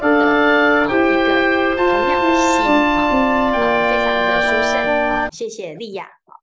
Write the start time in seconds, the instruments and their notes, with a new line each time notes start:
0.00 tuba D4, trombone A4, clarinet D5, oboe F5
0.87 tuba E4, trombone G4, clarinet C5, oboe G5
1.76 tuba F4, trombone F4, oboe A5
2.20 tuba E4
2.64 tuba D4, clarinet D5
3.10 tuba C4
3.52 tuba A#3, oboe G5
4.44 trombone E4
4.85 trombone D4